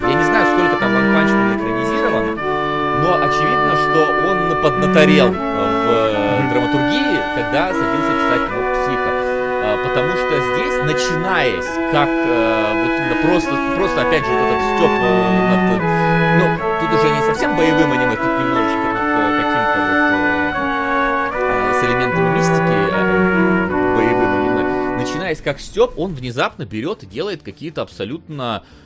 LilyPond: <<
  \new Staff \with { instrumentName = "oboe" } { \time 4/4 \tempo 4 = 76 d''2 cis''4 d''4~ | d''2~ d''8. e''4 fis''16~ | fis''4.~ fis''16 e''4 d''4 dis''16~ | dis''2~ dis''8. gis''4~ gis''16~ |
gis''2 a''2 | gis''4 e''4 fis''4 e''4 | fis''2. d''4 | cis''2 b'2 | }
  \new Staff \with { instrumentName = "trumpet" } { \time 4/4 a'4 ais'4 a'2~ | a'1~ | a'4.~ a'16 ais'4 b'4~ b'16~ | b'1~ |
b'4 cis''2 dis''4 | b'4 cis''4 b'4. a'8~ | a'4. b'8 cis''4 b'4~ | b'4 ais'4 fis'2 | }
  \new Staff \with { instrumentName = "saxophone" } { \time 4/4 f'4 e'2 fis'4~ | fis'2~ fis'8. cis'4 d'16~ | d'4.~ d'16 e'4 fis'4~ fis'16~ | fis'2~ fis'8. e'4~ e'16~ |
e'2 fis'2 | gis'4 a'4 d'4 e'4 | d'2 cis'4 fis'4 | g'4 fis'8 e'8 d'2 | }
  \new Staff \with { instrumentName = "cello" } { \time 4/4 d'4 g4 a4 d4~ | d2 fis8. a4 d'16~ | d'4.~ d'16 cis'4 b4~ b16~ | b2~ b8. e'4~ e'16~ |
e'8 dis'8 cis'8 b8 a8 gis8 fis4 | e4 a4 b4 cis'4 | d'2 ais4 b4 | e4 fis4 b,2 | }
>>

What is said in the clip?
Я не знаю, сколько там Ван Панчмана экранизировано, но очевидно, что он поднаторел э, в mm-hmm. драматургии, когда садился писать Моб Психа. Э, потому что здесь, начинаясь как вот именно просто, просто опять же, вот этот степ над... Ну, тут уже не совсем боевым аниме, тут немножечко над каким-то вот с элементами мистики боевым аниме, начинаясь как Степ, он внезапно берет и делает какие-то абсолютно